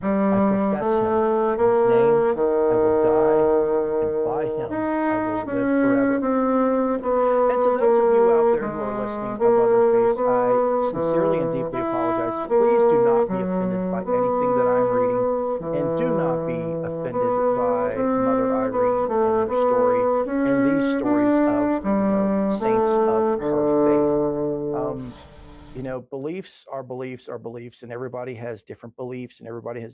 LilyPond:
\new Staff \with { instrumentName = "bassoon" } { \time 4/4 \tempo 4 = 77 g4 a4 ais4 dis4~ | dis2 dis'4 cis'4 | c'4 b4 ais4 gis4 | ais4 b4 e4 e'4 |
ais4 fis4 b2 | e2 b4 c'4 | b8 a8 b4 cis'4 d'4 | g4 a4 d2 | }